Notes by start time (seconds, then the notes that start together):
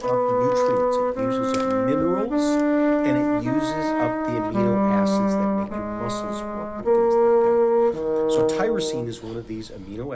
0.00 B3
1.14 C4
2.29 D4
3.44 D#4
4.53 G3
5.70 G#3
6.84 A#3
7.92 D#3